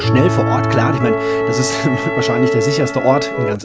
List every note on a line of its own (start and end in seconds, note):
0.00 1.00 A2
0.00 3.54 C#4
0.00 0.99 E4
0.00 0.99 A4
0.99 3.32 A3
0.99 3.31 A4
0.99 3.55 E5
3.32 3.55 G#3
3.32 3.55 B4